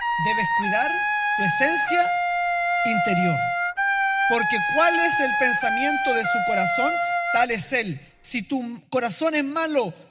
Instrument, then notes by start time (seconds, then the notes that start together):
trumpet
0.00 A#5
0.62 G#5
1.86 F5
3.76 G5
4.36 G#5
5.61 G5
6.23 F5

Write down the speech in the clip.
Debes cuidar tu esencia interior. Porque ¿cuál es el pensamiento de su corazón? Tal es él. Si tu corazón es malo,